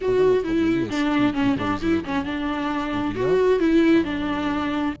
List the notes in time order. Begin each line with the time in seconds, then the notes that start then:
0.01 F#4
0.43 E4
0.90 D4
1.33 C#4
1.57 D4
1.81 E4
2.04 C#4
2.24 D4
3.15 F#4
3.59 E4
4.04 D4